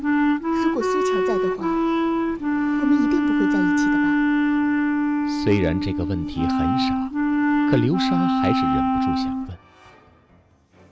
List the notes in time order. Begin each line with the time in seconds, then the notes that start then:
0.00 D4
0.39 E4
0.77 F#4
1.59 E4
2.39 D4
6.33 C4
7.11 D4
7.88 C4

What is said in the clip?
如果苏乔在的话，我们一定不会在一起的吧？虽然这个问题很傻，可流沙还是忍不住想问：